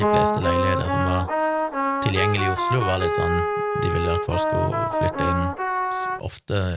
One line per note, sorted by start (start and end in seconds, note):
0.00 0.41 G#3
0.41 0.84 C4
0.84 1.27 C#4
1.29 1.71 D#4
1.71 2.14 C#4
2.15 2.36 G#4
2.37 2.57 F#4
2.57 2.78 F4
2.79 2.99 F#4
2.99 4.28 G#4
4.31 4.71 D#4
4.71 4.91 E4
4.91 5.13 D#4
5.13 5.56 C#4
5.57 6.20 F#4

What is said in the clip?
De fleste leiligheter som var tilgjengelige i Oslo, var litt sånn De ville at folk skulle flytte inn ofte